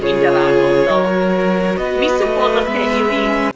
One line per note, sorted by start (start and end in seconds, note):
0.00 0.88 C#3
0.00 0.89 F4
0.00 0.88 G#4
0.00 1.77 C#5
0.88 1.76 F#3
0.88 2.66 F#4
0.88 1.79 A#4
1.77 2.21 B3
1.77 3.51 B4
1.77 2.65 D#5
2.23 2.66 A3
2.65 3.51 G#3
2.65 3.09 B3
2.65 3.51 E5
3.09 3.51 C#4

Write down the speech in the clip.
interago, do mi supozas ke ili